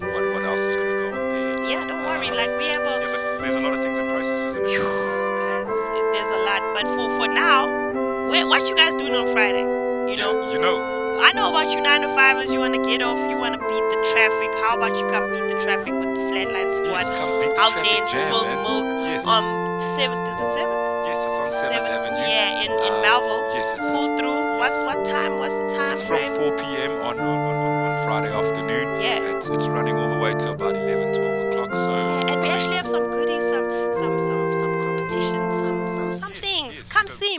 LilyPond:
<<
  \new Staff \with { instrumentName = "trumpet" } { \time 4/4 \tempo 4 = 53 d''4 e''4 d''4 e''4 | d''4 c''4 d''4 e''4~ | e''4 fis''4 g''4 e''4 | c''4 d''4 e''4 f''4 |
g''4 a''2 g''4 | a''4 f''4 e''2 | f''4 e''4 d''4 e''4 | f''4 d''4 c''2 | }
  \new Staff \with { instrumentName = "horn" } { \time 4/4 b'4 c''4 d''4 c''4 | b'4 a'4 g'2~ | g'4 a'4 g'2 | a'4 b'8 a'8 g'4 a'4 |
ais'4 a'4 d''2 | cis''4 a'4 ais'4 a'4~ | a'4. g'8 f'4 g'4 | a'4 f'4 g'4 f'4 | }
  \new Staff \with { instrumentName = "trombone" } { \time 4/4 g'1~ | g'8 f'8 e'4 d'4 c'4 | b4 c'4 d'4 c'8 d'8 | e'4 f'8 g'8 e'8 g'8 c'8 f'8~ |
f'8 e'8 f'2 e'8 d'8 | e'4 d'2 cis'4 | d'4 cis'4 a4 ais4 | c'4 ais2 a4 | }
  \new Staff \with { instrumentName = "tuba" } { \time 4/4 g4 c'4 b4 c'4 | g4 a4 b4 c'4 | b4 a4 b4 c'4 | a4 g4 c'8 ais8 a4 |
g8 c'8 f4 ais2 | a4 d'4 g4 a4 | d4 a4 d4 g4 | f4 ais4 e4 f4 | }
>>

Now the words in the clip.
what what else is gonna go on there. Yeah, don't worry. like Um, we have a Yeah, but there's a lot of things in process, isn't it? guys. It, there's a lot, but for for now, where, what you guys doing on Friday? You Yeah, know, you know. I know about you nine to fivers. You want to get off. You want to beat the traffic. How about you come beat the traffic with the Flatline Squad? Yes, come beat the out traffic there in jam, Spilled man. Milk. Yes. Um, seventh is it seventh? Yes, it's on Seventh Avenue. Yeah, in in Uh, Melville. Yes, it's Pull it's, through. What's what time? What's the time it's from 4 p.m. On, on, on, on, Friday afternoon. Yeah. It's it's running all the way to about 11, 12 o'clock. So Yeah, and we I mean, actually have some goodies, some some some some competitions, some some some Yes, things. yes, come see,